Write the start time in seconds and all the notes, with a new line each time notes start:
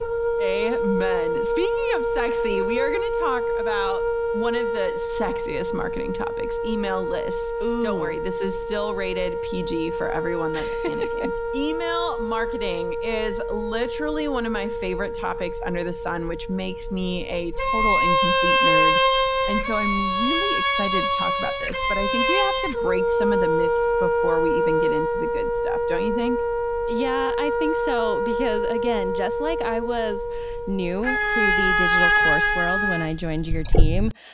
0.00 A#4
17.58 C5
19.64 C#5
21.73 C5
22.74 A#4
31.04 G#4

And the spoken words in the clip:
Amen. Speaking of sexy, we are going to talk about one of the sexiest marketing topics email lists. Ooh. Don't worry, this is still rated PG for everyone that's panicking. email marketing is literally one of my favorite topics under the sun, which makes me a total incomplete nerd. And so I'm really excited to talk about this, but I think we have to break some of the myths before we even get into the good stuff, don't you think? Yeah, I think so. Because again, just like I was new to the digital course world when I joined your team,